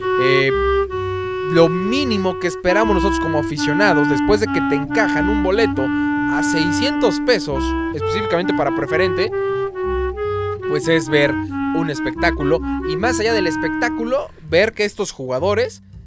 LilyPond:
\new Staff \with { instrumentName = "clarinet" } { \time 4/4 \tempo 4 = 136 fis'4 g'4 fis'2~ | fis'2 e'2 | d'2 cis'4 d'4~ | d'8 cis'8 d'2.~ |
d'4 e'4 a'4 d'8 e'8 | fis'4 g'4 fis'4 gis'4 | fis'8 e'8 dis'4 cis'4 dis'8 e'8 | fis'8 cis'8 fis'8 e'8 dis'2 | }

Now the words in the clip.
eh, lo mínimo que esperamos nosotros como aficionados, después de que te encajan un boleto a 600 pesos, específicamente para preferente, pues es ver un espectáculo y más allá del espectáculo, ver que estos jugadores